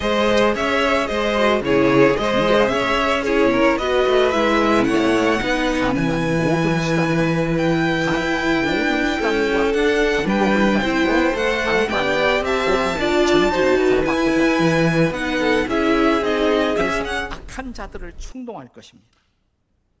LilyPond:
<<
  \new Staff \with { instrumentName = "violin" } { \time 4/4 \tempo 4 = 111 dis''4 e''4 dis''4 cis''4 | dis''4 e''4 cis''4 dis''4 | e''4 fis''2 gis''4~ | gis''2 g''2~ |
g''2 fis''4 g''4~ | g''4 fis''4 g''4 a''4~ | a''2 gis''2 | fis''4 e''4 dis''4 e''8 fis''8 | }
  \new Staff \with { instrumentName = "violin" } { \time 4/4 c''4 cis''4 c''4 gis'4 | c''4 cis''4 gis'8 ais'8 b'4~ | b'4 cis''4 b'2~ | b'1~ |
b'4 a'2 b'4 | c''2 d''4 e''4 | d''4 c''8 b'2~ b'8~ | b'8 a'8 gis'2. | }
  \new Staff \with { instrumentName = "viola" } { \time 4/4 gis'2~ gis'8 fis'8 e'4 | gis'2 e'4 fis'4 | e'2 dis'4 e'4~ | e'1~ |
e'2 d'2 | e'4 a'4 g'2 | f'4 fis'4 e'2 | dis'4 e'4 dis'4 cis'4 | }
  \new Staff \with { instrumentName = "cello" } { \time 4/4 gis4 cis'4 gis4 cis4 | gis4 cis'2 b8 a8 | gis4 a4 b4 e4~ | e2. e'4 |
d'4 cis'4 d'4 g4 | c'8 b8 a4 b4 c'4 | d'4 dis'4 e'4 e4 | b4 cis'4 c'4 cis'4 | }
>>